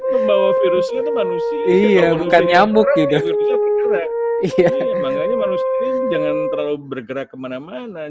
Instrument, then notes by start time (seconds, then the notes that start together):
horn
0.00 C5
0.88 A#4
2.22 C5
2.70 C#5
3.13 G#4
4.01 A#4
4.49 C5